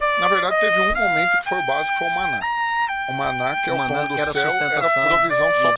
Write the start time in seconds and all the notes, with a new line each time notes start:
0.00 D5
0.49 D#5
0.94 F5
1.45 G5
2.41 A#5
2.88 G5
4.34 F#5
4.80 E5
5.29 D5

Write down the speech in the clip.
Na verdade, teve um momento que foi o básico, foi o maná. O maná, que é o, o pão do céu, era provisão só Isso.